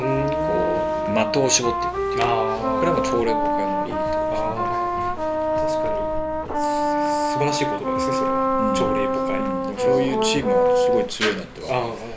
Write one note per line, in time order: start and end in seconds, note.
0.00 1.61 D#4
1.61 1.93 F4
1.93 2.58 G4
2.60 3.23 C4
3.23 3.89 D4
3.90 4.55 D#4
4.56 5.17 F4
5.17 6.47 D#4
6.52 7.81 D4
7.81 9.75 C4
9.75 10.07 B3
10.09 10.41 A3
10.42 11.07 B3